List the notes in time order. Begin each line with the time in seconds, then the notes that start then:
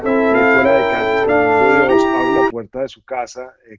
0.00 C4 E4 A4 E5
0.34 F5
0.63 C#4 A#4 G5
0.97 A4
1.25 D4 F5
1.88 E4 G4 A#5